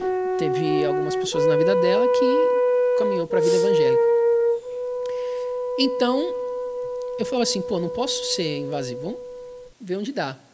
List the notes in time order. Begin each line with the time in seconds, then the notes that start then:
0.00 F#4
1.32 B4
3.30 A#4
4.62 B4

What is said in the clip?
teve algumas pessoas na vida dela que caminhou para a vida evangélica. Então, eu falava assim, pô, não posso ser invasivo, vamos ver onde dá.